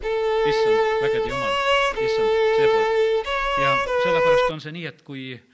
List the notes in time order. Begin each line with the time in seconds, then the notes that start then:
0.02 A4
1.29 C#5
1.95 A4
3.24 C#5
3.86 B4